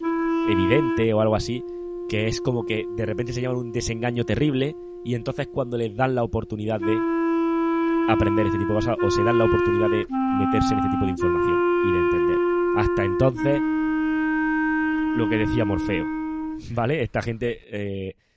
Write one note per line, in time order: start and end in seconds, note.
0.00 1.05 E4
1.05 6.78 F4
6.79 8.96 E4
8.96 10.05 F4
10.09 11.17 C4
11.17 13.33 F4
13.33 16.61 D#4